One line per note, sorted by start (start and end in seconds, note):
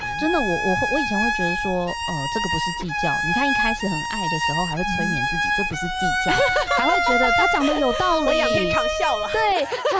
0.00 1.87 G#5
1.87 2.82 A#5
2.88 3.79 G#5
3.79 4.74 A#5
4.76 5.71 G#5
5.73 6.66 F#5
6.66 7.60 F5
7.60 9.50 D#5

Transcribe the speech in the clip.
真的，我我会我以前会觉得说，呃，这个不是计较。你看一开始很爱的时候，还会催眠自己，这不是计较，还会觉得他讲的有道 理，我仰天长啸了。对，还